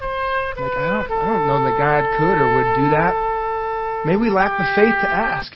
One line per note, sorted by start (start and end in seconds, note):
0.00 0.55 C5
0.56 1.09 B4
1.09 4.36 A4
4.36 5.44 G4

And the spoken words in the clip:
Like I don't, I don't know that God could or would do that. Maybe we lack the faith to ask.